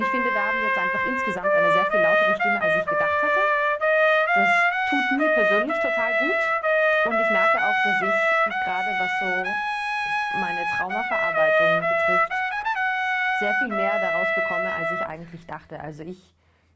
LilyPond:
\new Staff \with { instrumentName = "trumpet" } { \time 4/4 \tempo 4 = 127 c''2. d''4 | dis''4 f''8 dis''8 d''2 | dis''4 f''4 fis''4 dis''4 | e''2 dis''4 e''4 |
fis''4 e''4 fis''2 | gis''2. fis''8 e''8 | dis''4 e''4 fis''8 gis''16 a''16 fis''4~ | fis''4 e''2. | }